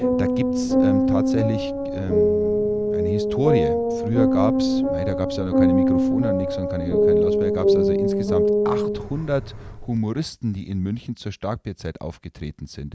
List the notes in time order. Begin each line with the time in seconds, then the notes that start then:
0.00 B3
0.70 C4
1.36 C#4
2.09 G#3
3.43 A#3
4.14 C4
4.82 C#4
5.51 C4
6.20 C#4
6.90 G#3
7.61 G3
8.26 G#3